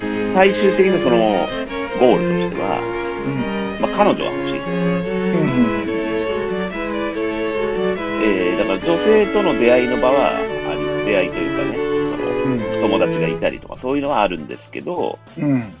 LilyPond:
<<
  \new Staff \with { instrumentName = "violin" } { \time 4/4 \tempo 4 = 143 gis'4 c''4 d''4 dis''4 | cis''8 c''4. ais'2 | dis''2 cis''2~ | cis''4 e''4 cis''4. d''8 |
e''8 d''8 cis''4. d''8 e''4 | cis''4 d''4 e''4 fis''4 | e''4 d''2 e''4 | a'4 b'4 c''4 b'4 | }
  \new Staff \with { instrumentName = "violin" } { \time 4/4 dis'4 gis'2 ais'8 c''8 | ais'4. a'8 f'2 | ais'4 gis'8 fis'8 f'4 gis'4 | a'4 b'4 a'2 |
b'4 a'2 b'4 | a'4 gis'4 a'2~ | a'2.~ a'8 g'8 | fis'4 gis'4 a'4. gis'8 | }
  \new Staff \with { instrumentName = "viola" } { \time 4/4 c'4 dis'4 f'4 dis'8 c'8 | cis'8 dis'8 f'4 cis'2~ | cis'4 c'4 cis'2 | fis'4 e'2 fis'4 |
e'2 fis'4 e'4~ | e'4 d'4 e'4. d'8~ | d'8 cis'8 fis'2 e'4 | d'2 e'2 | }
  \new Staff \with { instrumentName = "cello" } { \time 4/4 gis,4 gis4 g8 f8 g8 a8 | ais4 f4 ais,4 ais8 gis8 | g4 gis4 cis4 f4 | fis4 gis4 a4 gis8 fis8 |
gis4 a4 gis8 fis8 gis4 | a4 b4 cis'4 d'4 | a4 d2 cis4 | d4 b,4 a,4 e4 | }
>>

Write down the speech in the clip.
最終的なそのゴールとしては、えうん。まあ、彼女が欲しいと。えーだから女性との出会いの場はあり、出会いというかね、そのうん。友達がいたりとか、そういうのはあるんですけど、うん。